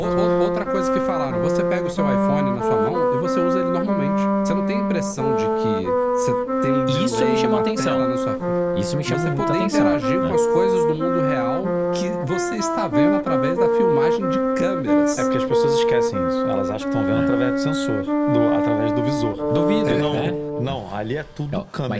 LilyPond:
\new Staff \with { instrumentName = "bassoon" } { \time 4/4 \tempo 4 = 93 f4 c'4 f4 g4 | a8 b8 c'4 g2 | a4 b4 c'4 a4 | c'4 f4 f'8 e'8 d'8 c'8 |
ais4 c'4 f4 f'8 e'8 | d'8 c'8 ais4 c'4 d'8 c'8 | ais4 c'4 cis'2 | d'2 d2 | }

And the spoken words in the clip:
o- o- outra coisa que falaram, você pega o seu iPhone na sua mão e você usa ele normalmente. Você não tem impressão de que você tem um delay Isso me chamou uma atenção. tela na sua frente. Isso me chamou Você muita poder atenção, interagir né? com as coisas do mundo real que você está vendo através da filmagem de câmeras. É porque as pessoas esquecem isso. Elas acham que estão É. vendo através do sensor, do, através do visor. Do vidro, não, né? não, ali é tudo Ó, câmera.